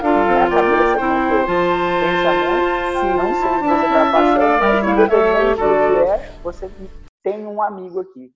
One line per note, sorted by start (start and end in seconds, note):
0.00 0.26 D4
0.00 0.98 F4
0.00 0.49 A4
0.00 0.48 F5
0.27 0.50 C4
0.49 0.98 A#3
0.49 0.96 D5
0.49 1.46 G5
0.96 1.47 C4
0.96 1.45 E4
0.96 3.63 C5
1.45 2.41 F3
1.45 3.63 F4
1.45 2.91 A5
2.41 3.38 F4
2.94 3.17 G5
3.17 4.12 A5
3.39 3.60 E4
3.60 3.84 D4
3.66 4.12 E4
3.66 4.39 E5
3.89 4.13 C#4
4.12 4.60 D4
4.12 4.36 F4
4.12 4.60 F5
4.36 4.58 A4
4.36 4.81 D5
4.58 5.08 G3
4.58 4.82 A#4
4.58 4.85 E5
4.81 5.07 E4
4.81 4.93 C#5
4.81 4.95 F5
4.95 5.08 B4
4.95 5.07 G5
5.07 5.57 A3
5.07 5.34 A4
5.07 5.56 C#5
5.07 5.56 E5
5.36 5.57 G4
5.56 6.07 D3
5.56 6.05 F#4
5.56 6.04 A4
5.56 6.08 D5